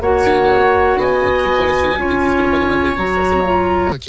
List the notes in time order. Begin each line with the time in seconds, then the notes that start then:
0.00 A#3 F#4 C#5 F#5
0.97 B3 D#5 G#5
1.97 C#4 F4 C#5
2.96 F#3 F#4 A#5
3.45 F4